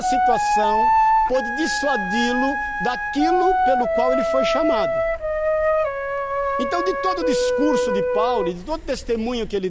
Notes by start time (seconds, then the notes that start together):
0.00 F#5
0.32 G#5
0.62 A5
1.33 G#5
3.17 F#5
3.82 E5
5.19 D#5
5.84 C#5
7.20 B4